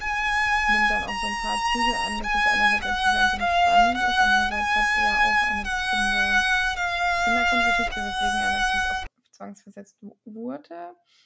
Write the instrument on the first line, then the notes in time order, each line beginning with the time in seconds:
violin
0.00 G#5
1.07 A#5
2.23 G#5
2.81 F#5
3.39 F5
3.94 F#5
4.51 G#5
5.64 F#5
6.76 F5
7.91 F#5